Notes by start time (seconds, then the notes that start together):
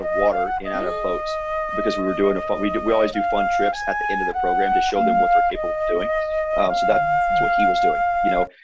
0.00 D#5
0.31 F5
0.45 F#5
0.63 D#5
3.13 F5
3.72 G#5
4.32 F#5
4.93 F5
5.53 D#5
6.68 F5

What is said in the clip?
of water in and out of mm. boats because we were doing a fun we, do, we always do fun trips at the end of the program to show them mm. what they're capable of doing. Um, so that's what he was doing you know?